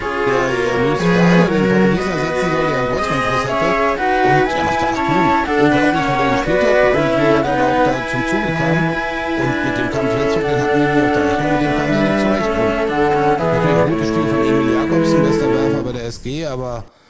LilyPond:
<<
  \new Staff \with { instrumentName = "flute" } { \time 4/4 \tempo 4 = 121 cis''1 | dis''2. e''4 | fis''4 gis''4 a''4 fis''4~ | fis''4 d''4 e''4 fis''4 |
gis''1 | e''4 fis''2. | e''2 fis''4 e''8 d''8 | cis''2 b'8. a'4~ a'16 | }
  \new Staff \with { instrumentName = "viola" } { \time 4/4 gis'4 ais'4 b'4 ais'4 | b'2 dis''4 cis''4 | b'2 cis''4 a'8 b'8 | cis''4 b'4. a'8 b'4~ |
b'1 | a'2. b'4~ | b'4 a'2 gis'4 | e'1 | }
  \new Staff \with { instrumentName = "cello" } { \time 4/4 f'4. fis'8 gis'4 fis'4~ | fis'2 gis'2 | fis'4 e'2 d'4 | cis'4 fis'4 e'4 b4 |
e'1~ | e'4 d'2.~ | d'4 cis'4 d'8 cis'8 b4 | a2 gis4 cis'4 | }
  \new Staff \with { instrumentName = "cello" } { \time 4/4 cis'8 c'8 ais4 f4 fis4 | b2 c'4 cis'4 | dis'4 e'4 cis'4 d'4 | ais4 b4 cis'4 dis'4 |
e'4 e4 e'4 d'4 | cis'4 d'4. cis'8 b8 a8 | g4 a4 d4 e4 | a,4 a4 e4 a,4 | }
>>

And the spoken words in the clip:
der Luis Frade, den Portugiesen ersetzen soll, der einen Kreuzbandriss hatte und der machte acht Buden. Unglaublich, wie der gespielt hat und wie der dann auch da zum Zuge kam. Und mit dem kam Flensburg, den hatten die nicht auf der Rechnung, mit dem kamen sie nicht zurecht. Und natürlich gutes Spiel von Emil Jakobsen, bester Werfer bei der SG, aber